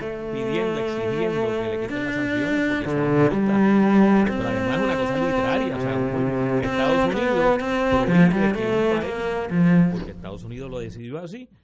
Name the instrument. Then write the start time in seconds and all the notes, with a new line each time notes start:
cello
0.00 A3
1.89 D4
2.85 D3
3.31 G3
4.28 C4
5.72 C3
6.63 C4
7.12 B3
7.60 C4
8.07 F3
8.31 G3
8.54 A3
9.01 A#3
9.50 F3